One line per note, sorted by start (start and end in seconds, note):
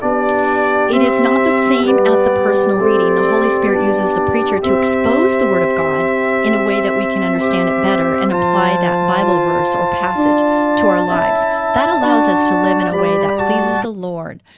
0.00 0.94 B3
0.00 0.90 D4
0.00 7.37 G4
0.00 0.92 D5
0.90 1.82 C4
0.90 1.84 C4
0.90 1.85 E5
1.83 2.76 G3
1.83 2.76 B3
1.83 4.62 D5
2.78 3.66 A3
2.78 3.72 C4
3.66 4.58 B3
3.66 4.62 D4
4.62 7.38 C4
4.62 8.32 C4
4.62 8.31 E5
7.37 8.29 G4
7.37 10.14 C5
8.29 9.21 F3
8.29 11.06 F4
8.29 12.92 A5
9.21 10.14 F4
10.14 11.07 D4
10.14 11.09 D5
11.07 12.02 C#4
11.07 12.00 E4
11.07 12.00 E5
12.00 12.91 D4
12.00 12.93 F#4
12.00 13.85 D5
12.91 13.83 G3
12.91 13.38 B5
12.97 13.38 G4
13.38 13.84 F#4
13.38 13.84 A5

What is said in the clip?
It is not the same as the personal reading. The Holy Spirit uses the preacher to expose the Word of God in a way that we can understand it better and apply that Bible verse or passage to our lives. That allows us to live in a way that pleases the Lord.